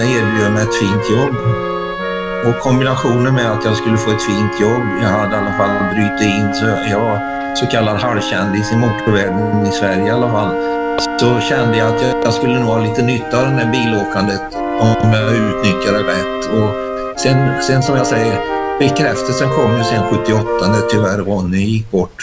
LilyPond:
<<
  \new Staff \with { instrumentName = "flute" } { \time 4/4 \tempo 4 = 91 cis''2. dis''4~ | dis''4 cis''2. | dis''4 f''2. | gis''2 f''2~ |
f''1 | g''2 f''4 dis''4~ | dis''2 f''2 | g''8 f''8 dis''4 f''8 dis''8 d''4 | }
  \new Staff \with { instrumentName = "oboe" } { \time 4/4 gis'4 ais'8 c''8 cis''2 | c''4 gis'2.~ | gis'1~ | gis'4 c''4 ais'2~ |
ais'1~ | ais'2 b'4 c''4~ | c''2 gis'4 ais'4~ | ais'4 c''2 ais'4 | }
  \new Staff \with { instrumentName = "clarinet" } { \time 4/4 f'4. fis'8 gis'4 ais'4 | gis'8 fis'8 f'2. | c'4 cis'2. | dis'2 d'2~ |
d'1 | dis'2 f'4 g'4~ | g'2 f'4 gis'4 | g'2 f'2 | }
  \new Staff \with { instrumentName = "bassoon" } { \time 4/4 cis'8 c'8 ais4 f4 fis4 | gis4 cis2 cis'4 | gis4 cis2 cis'4 | c'4 gis4 ais2~ |
ais1 | dis'2 d'4 c'4~ | c'2 cis'4 d'4 | dis'8 d'8 c'8 ais8 a4 ais4 | }
>>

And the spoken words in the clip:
erbjöd mig ett fint jobb. Och kombinationen med att jag skulle få ett fint jobb, jag hade i alla fall brutit in, så jag var så kallad halvkändis i motorvärlden i Sverige i alla fall så kände jag att jag skulle nog ha lite nytta av det här bilåkandet om jag utnyttjade det rätt. Och sen, sen som jag säger, bekräftelsen kom ju sen 78 när tyvärr Ronny gick bort